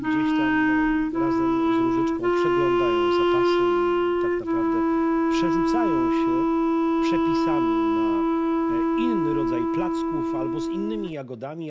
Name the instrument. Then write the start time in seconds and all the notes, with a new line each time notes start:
clarinet
0.00 D#4
1.11 E4
2.20 F4
4.42 E4